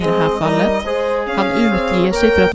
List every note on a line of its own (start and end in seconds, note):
0.00 0.41 G#3
0.00 0.41 C4
0.00 0.40 G#4
0.00 1.26 D#5
0.40 0.84 G3
0.40 0.84 D#4
0.40 0.82 A#4
0.84 1.26 G#3
0.84 2.10 G#4
0.84 1.27 C5
1.26 1.68 C#4
1.26 2.52 C#5
1.26 2.10 F5
1.69 2.10 C4
2.10 2.52 A#3
2.10 2.52 A#4
2.10 2.52 G5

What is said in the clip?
i det här fallet. Han utger sig för att